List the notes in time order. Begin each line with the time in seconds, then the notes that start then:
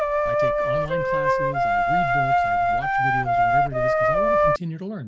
0.00 D5
0.89 C5
1.53 F5
2.80 G5
3.25 F5
3.72 D#5
4.15 D5